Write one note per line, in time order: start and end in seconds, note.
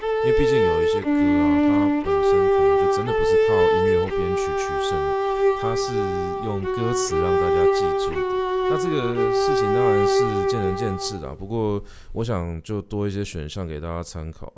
0.00 1.02 A4
1.03 2.04 D4
2.04 3.06 G4
3.06 4.07 A4
4.09 6.62 G4
6.62 7.10 F#4
7.10 8.11 G4
8.14 9.14 F#4
9.14 11.18 G4